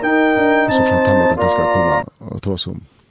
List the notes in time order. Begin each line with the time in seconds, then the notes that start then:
0.00 D#4 A#4 G5
0.36 D4
0.68 C4 C5 A5
1.36 A#3 F4 D5 A#5